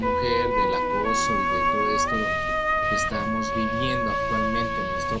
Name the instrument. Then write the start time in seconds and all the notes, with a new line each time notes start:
flute
0.01 B4
1.03 C#5
2.06 D#5
3.10 C#5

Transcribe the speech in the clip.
mujer, del acoso y de todo esto que estamos viviendo actualmente en nuestro